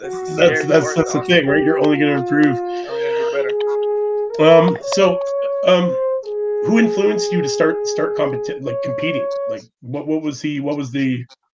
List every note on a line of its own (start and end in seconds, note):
0.02 1.44 F#4
1.44 1.91 G4
1.91 2.87 F4
2.88 3.35 A#4
3.35 4.29 G#4
4.29 4.77 A#4
4.80 5.76 C#5
5.77 6.23 C5
6.23 8.63 G#4
8.63 9.59 C#5